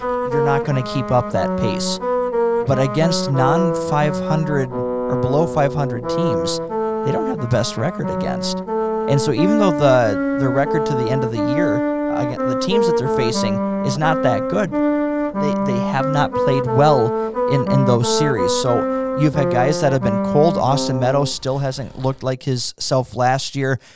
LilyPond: \new Staff \with { instrumentName = "bassoon" } { \time 4/4 \tempo 4 = 90 b8 ais8 gis4 fis4 b8 ais8 | gis8 fis8 e4 fis4 b,4~ | b,4 e4 a4 gis4 | fis4 a4 d'4 cis'4 |
a4 d'4. c'8 ais8 a8 | g4 c'4 d'4 g4 | c'8 b8 a4 b8 g8 a8 b8 | c'4 f4 g4 c4 | }